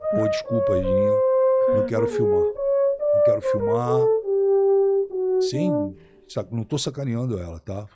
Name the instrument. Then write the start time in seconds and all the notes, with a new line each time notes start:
horn
0.00 D#5
0.44 C#5
0.83 C5
1.94 A#4
2.10 G#4
2.55 C#5
2.99 D5
3.42 C5
3.59 A#4
3.85 A4
4.23 G4
5.10 F#4
5.52 D4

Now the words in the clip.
Pô, desculpa, Regininha. Não quero filmar. Não quero filmar. Sem. Não tô sacaneando ela, tá?